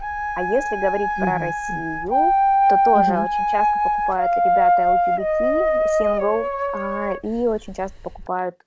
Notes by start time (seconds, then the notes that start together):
0.00 G#5
2.08 G5
3.10 G#5
4.17 F5
5.18 D#5
6.19 C#5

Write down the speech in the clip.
А если говорить про Россию, то тоже очень часто покупают ребята LGBT, сингл, а, и очень часто покупают